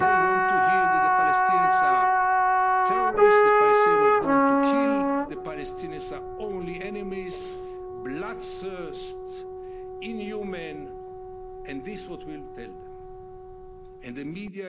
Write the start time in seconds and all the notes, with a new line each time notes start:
0.00 F#4
3.17 G#4
4.22 C#4
5.27 F#4